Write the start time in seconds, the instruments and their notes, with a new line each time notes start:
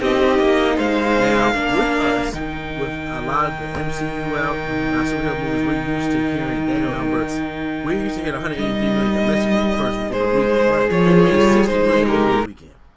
0.00 cello C4, viola D#4, violin G4 D#5
0.39 cello A#3
0.76 cello G#3, violin C5 F5
1.54 cello A#3, viola D4, violin A#4
2.33 cello D#3, viola D#4, violin G5
8.57 cello G3, violin D#5
10.11 cello G#3, violin G#4 C5
10.90 cello F3, viola F4, violin C#5
11.30 cello G3
11.66 cello G#3, viola D#4, violin C5
12.05 violin G4 A#4